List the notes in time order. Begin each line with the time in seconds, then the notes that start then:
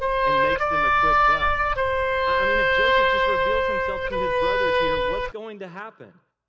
0.00 C5
0.59 D5
1.76 C5
4.10 B4